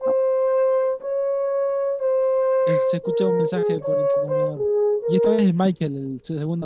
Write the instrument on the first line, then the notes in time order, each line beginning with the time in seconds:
horn
0.00 C5
1.00 C#5
1.99 C5
3.03 A#4
3.53 G#4
3.81 C#5
4.27 C5
4.55 G#4
5.02 A#4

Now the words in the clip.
no pasa. Eh, Se escucha un mensaje por intercomunicador. Y esta vez es Michael, el segundo